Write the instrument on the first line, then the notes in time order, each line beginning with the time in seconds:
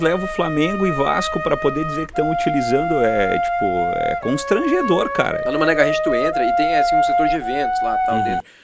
flute
0.00 D#5
2.13 F5
4.21 C#5
5.28 D#5
6.32 F5
7.38 F#5